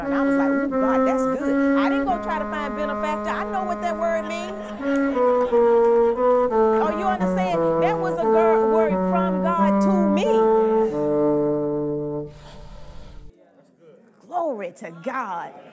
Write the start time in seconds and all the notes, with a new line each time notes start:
0.00 C#4
0.69 C4
1.38 C#4
2.08 G#3
4.78 C#4
5.12 B3
5.49 A#3
6.14 B3
6.49 A3
6.82 G#3
7.18 F#3
7.50 E3
8.20 A3
8.88 F#3
9.56 G3
10.22 A3
10.89 D3